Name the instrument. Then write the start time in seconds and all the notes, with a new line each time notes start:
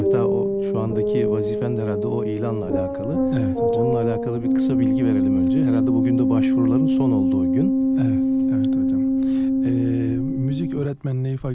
tuba
0.00 G3
0.89 G#3
2.69 C#4
3.13 C4
3.55 A#3
4.42 C4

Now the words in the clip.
Hatta o şu andaki vazifen de herhalde o ilanla alakalı. Evet hocam. Onunla alakalı bir kısa bilgi verelim önce. Herhalde bugün de başvuruların son olduğu gün. Evet. Evet hocam. Ee, müzik öğretmenliği